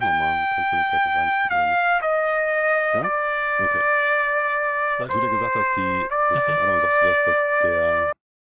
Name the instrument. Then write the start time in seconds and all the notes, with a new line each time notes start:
trumpet
0.00 G5
1.50 F5
2.01 D#5
3.02 D5
5.08 C5
6.10 D5